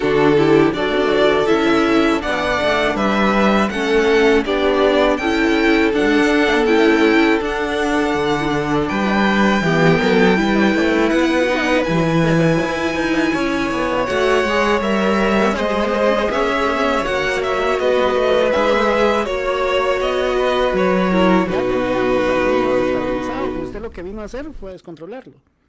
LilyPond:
<<
  \new Staff \with { instrumentName = "violin" } { \time 4/4 \tempo 4 = 81 a'4 d''4 e''4 fis''4 | e''4 fis''4 d''4 g''4 | fis''4 g''4 fis''2 | g''2. fis''4 |
gis''2. fis''4 | e''4 dis''4 e''4 fis''8 e''8 | dis''4 e''4 cis''4 dis''4 | cis''4 b'2. | }
  \new Staff \with { instrumentName = "violin" } { \time 4/4 fis'8 g'8 a'2 d''4 | b'4 a'4 g'4 a'4~ | a'1 | b'4 g'8 a'8 b'2~ |
b'2 cis''2~ | cis''4 c''4 cis''2 | b'2 cis''4. b'8~ | b'8 ais'8 fis'2. | }
  \new Staff \with { instrumentName = "viola" } { \time 4/4 d'8 e'8 fis'4 e'4 d'4~ | d'4 cis'4 d'4 e'4 | d'4 e'4 d'2~ | d'4 b4 e'4. dis'8 |
e'2. fis'8 gis'8 | ais'4 gis'2 fis'4~ | fis'4 gis'4 fis'2~ | fis'8 e'8 dis'2. | }
  \new Staff \with { instrumentName = "cello" } { \time 4/4 d4 d'4 cis'4 b8 a8 | g4 a4 b4 cis'4 | d'4 cis'4 d'4 d4 | g4 e8 fis8 g8 a8 b4 |
e4 e'8 dis'8 cis'8 b8 a8 gis8 | g4 gis4 cis'4 ais4 | b8 a8 gis4 ais4 b4 | fis4 b,2. | }
>>